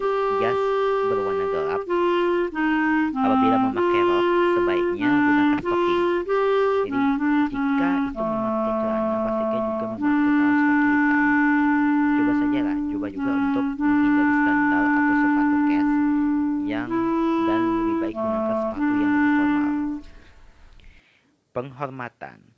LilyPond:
\new Staff \with { instrumentName = "clarinet" } { \time 4/4 \tempo 4 = 96 g'2. f'4 | dis'4 c'4 f'2 | d'4 f'4 g'4 cis'8 d'8 | cis'4 a2. |
d'1~ | d'4 cis'4 d'2~ | d'2. e'4~ | e'4 a4 d'2 | }